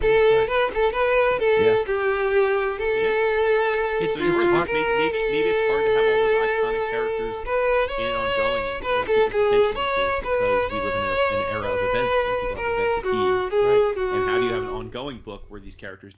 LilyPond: \new Staff \with { instrumentName = "violin" } { \time 4/4 \tempo 4 = 129 a'4 b'8 a'8 b'4 a'4 | g'2 a'2~ | a'4 f'4 ais'4 a'4~ | a'1 |
b'4 cis''2 b'8 a'8 | gis'4 cis''4 b'4 cis''4~ | cis''4 b'2 ais'4 | fis'4 gis'4 fis'2 | }